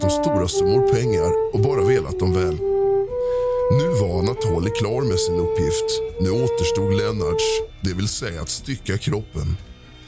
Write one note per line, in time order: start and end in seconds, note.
0.00 0.50 D4
0.52 1.01 G4
1.01 1.52 A4
1.54 2.05 G4
2.09 2.57 F#4
2.57 3.07 G4
3.07 4.10 B4
4.10 4.35 G4
4.35 4.61 A4
4.61 4.87 A#4
4.87 6.14 A4
6.14 7.15 A#4
7.15 7.67 A4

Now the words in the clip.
dem stora summor pengar och bara velat dem väl. Nu var Anatoly klar med sin uppgift. Nu återstod Lennarts, det vill säga att stycka kroppen.